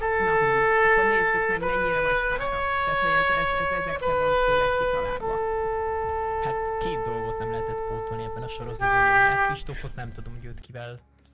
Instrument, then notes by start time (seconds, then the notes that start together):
oboe
0.00 A4
1.61 B4
2.39 C#5
4.01 B4
5.20 A4
8.78 G4